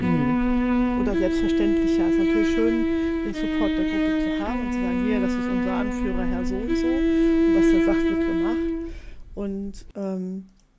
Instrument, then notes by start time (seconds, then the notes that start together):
viola
0.00 B3
1.13 E4
3.33 D#4
4.46 B3
6.68 E4